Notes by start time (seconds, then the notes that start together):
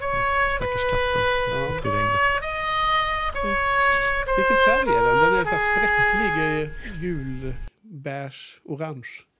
0.00 C#5
0.60 B4
1.83 C#5
2.41 D#5
3.34 C#5
4.26 C5
4.85 A#4
5.44 G#4